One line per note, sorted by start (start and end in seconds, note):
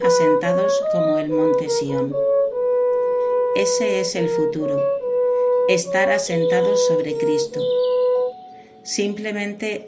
0.01 0.42 B4
0.42 0.82 C#5
0.82 1.23 D#5
1.28 1.65 B4
1.65 1.86 A#4
1.88 2.09 B4
2.10 2.51 C#5
2.51 4.15 B4
4.15 4.57 A#4
4.59 5.00 C#5
5.00 5.83 B4
5.83 6.25 C#5
6.27 7.07 B4
7.07 7.49 A#4
7.51 8.32 B4